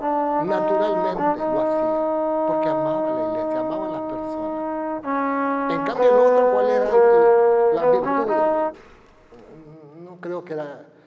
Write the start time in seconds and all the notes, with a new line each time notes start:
0.00 D4
0.46 D#4
1.17 D4
1.37 D#4
5.03 C#4
5.96 B3
6.90 A#3
7.79 B3
8.04 C#4
8.27 D#4